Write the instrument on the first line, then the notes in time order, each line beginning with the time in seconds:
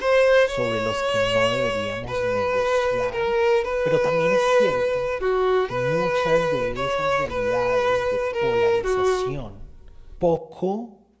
violin
0.00 C5
0.47 C#5
2.07 B4
3.12 A#4
3.64 B4
5.20 F#4
5.68 B4
6.75 C#5
7.29 B4
8.33 A#4
8.83 F#4